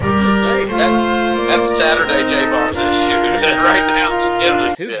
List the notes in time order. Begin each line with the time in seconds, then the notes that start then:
0.00 G3 G4 A#4 D5
0.67 A3 F4 C5 F5
1.33 A#3 D5
1.69 A#4
2.02 C4 D#4 D#5
2.38 A4
2.73 D4 F4 A#4 F5
3.40 D#4 G5
4.07 F4 F5
4.44 D4